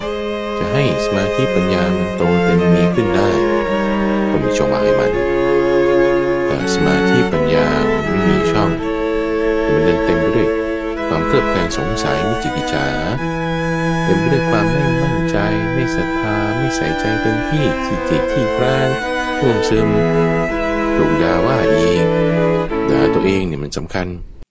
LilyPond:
<<
  \new Staff \with { instrumentName = "violin" } { \time 4/4 \tempo 4 = 82 dis''2. f''8 dis''8 | cis''2 c''4 cis''4~ | cis''4 fis''4 e''2 | cis''2. e''4 |
fis''2 gis''2~ | gis''4 g''2.~ | g''4 fis''2 e''4~ | e''4 cis''4 b'4 a'4 | }
  \new Staff \with { instrumentName = "violin" } { \time 4/4 c''1 | ais'2 gis'2~ | gis'4 a'4 b'8 a'8 gis'4 | a'2. b'4 |
cis''4 b'2.~ | b'1 | c''2 b'8 a'8 gis'4 | b'4. a'4 gis'8 e'4 | }
  \new Staff \with { instrumentName = "viola" } { \time 4/4 gis'2. a'4 | f'4 dis'2 f'4~ | f'4 cis'4 b4 e'4~ | e'1~ |
e'4 dis'4 e'2~ | e'1~ | e'2 dis'4 b4 | e'2 d'4 cis'4 | }
  \new Staff \with { instrumentName = "cello" } { \time 4/4 gis2 fis4 f4 | ais8 gis8 g4 gis4 cis4~ | cis4 fis4 gis4 fis8 e8 | a2. gis4 |
a4 b4 e2~ | e2 e'4 d'4 | c'8 b8 a4 b4 e4 | gis4 a4 e4 a,4 | }
>>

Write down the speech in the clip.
จะให้สมาธิปัญญามันโตเต็มมีขึ้นได้ต้องมีช่องว่างให้มันแต่สมาธิปัญญามันไม่มีช่องแต่มันเดินเต็มไปด้วยความเครือบแคลงสงสัยวิจิกิจฉาเต็มไปด้วยความไม่มั่นใจไม่ศรัทธา ไม่ใส่ใจเต็มที่ ขี้เกียจขี้คร้านง่วงซึมถูกด่าว่าอีกด่าตัวเองเนี่ยมันสำคัญ